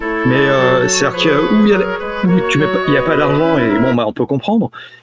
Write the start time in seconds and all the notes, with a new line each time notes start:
0.00 A3 E4 A4 C#5
0.27 G#3
0.56 F#3 F#4
1.10 F3 G#4 B4
1.69 F#3 A#4
1.99 G#3 B4
2.26 A#3 F#4 C#5
2.57 F#3
2.81 B3 D#5
3.12 B4
3.37 C#4 E4 E5
3.68 A#4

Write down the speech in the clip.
Mais euh, c'est-à-dire où il n'y a, a pas d'argent, et bon, bah, on peut comprendre,